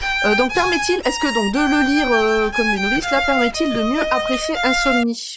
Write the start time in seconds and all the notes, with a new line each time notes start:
0.01 G5
0.49 G#5
1.03 A#5
1.54 G5
2.52 G#5
2.76 G5
3.02 F5
3.53 D#5
4.54 F5